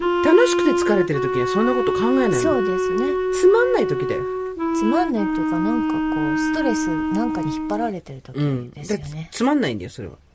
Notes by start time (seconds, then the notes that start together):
0.00 F4
1.11 F#4
4.56 E4
5.13 D#4